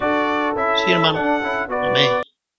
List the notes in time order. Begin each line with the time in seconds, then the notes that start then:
0.00 D4 F#4 A4 D5
0.54 C#4 E4 E5
1.13 D4 F#5
1.42 C#4 E4
1.68 B3 F#4 B4 D5